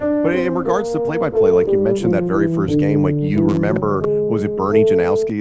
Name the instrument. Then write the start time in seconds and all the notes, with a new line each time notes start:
tuba
0.00 D4
0.33 C4
0.65 A#3
1.32 A3
1.66 G3
2.02 F3
2.31 E3
2.67 D3
3.35 E3
3.67 F#3
3.99 G#3
4.69 A3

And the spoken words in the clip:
But in regards to play by play, like you mentioned that very first game, like you remember, was it Bernie Janowski?